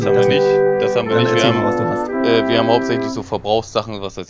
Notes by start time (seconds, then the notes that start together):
0.00 G3 B3 G4
1.04 A3 C4 F4 A4
1.59 B3 D4
2.07 C4 E4 G4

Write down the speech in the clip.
nee, haben das wir nicht. Das haben wir Dann nicht. Wir erzähl haben, mal, was du hast. Äh, wir haben hauptsächlich so Verbrauchssachen, was weiß